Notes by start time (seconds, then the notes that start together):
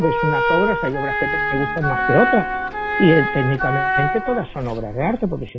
0.00 A#4
0.92 G#4
1.81 F#4
2.72 G#4
3.58 F#4